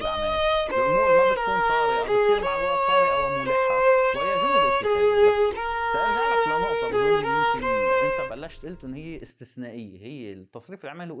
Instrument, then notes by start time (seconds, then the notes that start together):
violin
0.00 D#5
0.71 C5
1.36 A#4
2.07 G#4
2.42 C#5
3.45 C5
4.14 C#5
4.83 G#4
5.55 A#4
6.92 G#4
7.23 A#4
7.61 C5